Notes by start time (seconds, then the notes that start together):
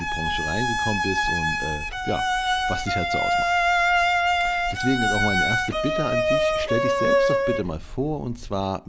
0.00 G#5
1.91 F#5
2.86 F5
4.74 F#5
5.72 D#5
6.67 C#5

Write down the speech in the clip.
die Branche reingekommen bist und äh, ja, was dich halt so ausmacht. Deswegen ist auch meine erste Bitte an dich, stell dich selbst doch bitte mal vor und zwar